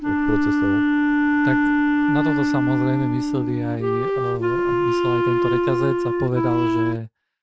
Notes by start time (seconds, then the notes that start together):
0.00 D4
3.78 G4
4.40 F4
6.31 E4